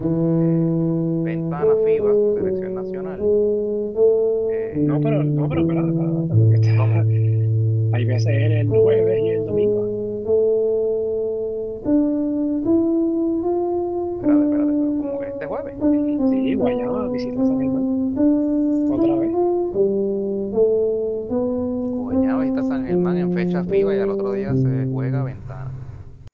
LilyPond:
\new Staff \with { instrumentName = "tuba" } { \time 4/4 \tempo 4 = 76 e2 a8 gis8 fis4 | gis4 a4 d4 e4 | a,2. a4 | gis4 a2 d'4 |
e'4 f'4 d'4 cis'4 | d'8 c'8 b4 c'4 d'4 | e'8 f'8 g4 a4 b4 | c'4 f4 g4 c4 | }